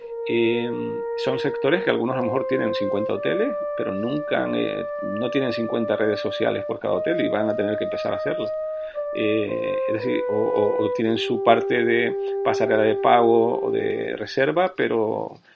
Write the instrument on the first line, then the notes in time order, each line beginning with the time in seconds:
horn
0.00 A#4
2.10 C5
3.13 D5
6.84 D#5
8.94 D5
9.47 C5
9.98 B4
11.05 G4